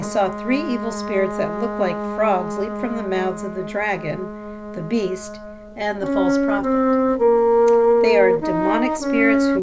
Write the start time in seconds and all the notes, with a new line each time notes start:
0.00 G#3
6.01 C#4
6.62 C4
7.18 A#3
8.41 D#4
8.99 C#4